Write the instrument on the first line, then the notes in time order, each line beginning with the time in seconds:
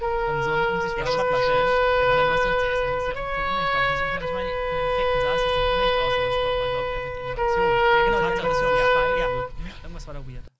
oboe
0.00 A#4
1.05 B4
3.14 C#5
4.20 B4
7.37 A#4
8.42 B4